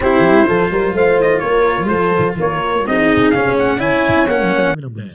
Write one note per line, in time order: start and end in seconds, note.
0.00 0.46 C4
0.00 0.47 E4
0.00 0.47 G4
0.00 0.96 C5
0.47 0.70 F3
0.47 2.85 F4
0.47 0.71 A4
0.70 0.93 G3
0.70 0.95 A#4
0.93 1.41 A3
0.93 1.42 C5
0.93 1.20 F5
1.21 1.39 D#5
1.39 1.88 A#3
1.39 1.88 A#4
1.39 1.87 C#5
1.87 2.36 F3
1.87 2.35 A4
1.87 2.34 C5
2.39 2.86 A#3
2.39 2.87 A#4
2.39 2.86 C#5
2.86 3.33 C4
2.86 3.34 D#4
2.86 3.80 G#4
2.86 3.31 D#5
3.31 3.78 C#4
3.31 4.28 C#4
3.31 3.54 F5
3.59 3.80 F#5
3.78 4.26 E4
3.78 4.75 C#5
3.78 4.27 G#5
4.28 4.75 A#3
4.28 4.75 C#4
4.28 4.75 F#5